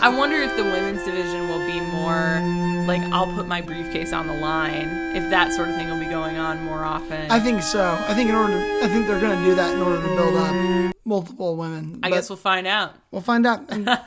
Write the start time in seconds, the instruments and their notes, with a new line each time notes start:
0.00 cello E4, viola G4, violin C5 G5
0.93 viola F4, cello F4, violin A5
1.85 cello F3
3.65 cello C4, viola E4, violin G5
7.27 viola D#4, violin D#5 G#5
8.23 violin G#4
9.09 cello C#4, viola F4, violin C#5
10.02 cello F#3, viola F#4, violin A#5
10.48 viola F4